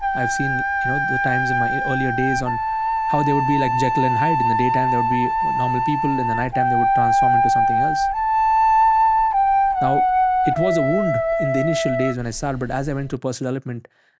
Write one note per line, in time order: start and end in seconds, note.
0.00 2.43 G5
2.44 6.49 A5
6.51 8.12 G5
8.12 9.32 A5
9.32 9.73 G5
9.73 10.54 F#5
10.54 12.16 E5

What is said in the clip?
I've seen you know the times in my earlier days on how they would be like jekyll and hyde. In the daytime they would be normal people in the nighttime they would transform into something else. Now it was a wound in the initial days when i started but as i went through personal development